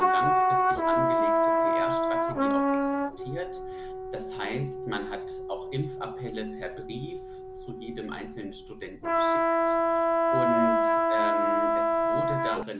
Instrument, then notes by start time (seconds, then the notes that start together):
trombone
0.00 F#4
0.77 E4
2.35 C#4
3.12 F#4
9.04 E4